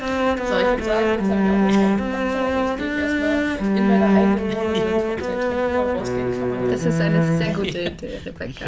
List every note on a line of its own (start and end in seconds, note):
0.00 0.37 C4
0.37 0.77 B3
0.79 1.19 A3
1.19 1.98 G3
1.98 2.78 C4
2.78 3.58 D4
3.59 4.37 G3
4.37 5.17 A3
5.20 5.99 B3
5.99 6.79 B2
6.79 7.59 E3